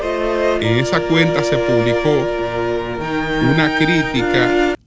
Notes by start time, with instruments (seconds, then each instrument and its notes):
0.00 cello A3, viola F4, violin C5 D#5
0.60 cello A#3, violin A#4 D5
2.38 cello A#2
2.98 cello D#3, viola D#4, violin G5
3.55 cello D#4
4.15 cello D4, viola F4, violin F5